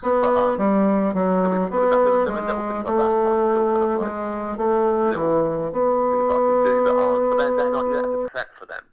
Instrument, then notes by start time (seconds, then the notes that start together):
bassoon
0.02 B3
0.57 G3
1.14 F#3
1.70 B3
2.27 G#3
2.86 A3
3.99 G#3
4.57 A3
5.14 E3
5.71 B3